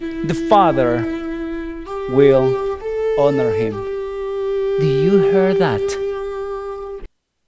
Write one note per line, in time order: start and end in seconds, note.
0.00 1.85 E4
1.85 2.79 G4
2.80 3.72 A4
3.72 7.00 G4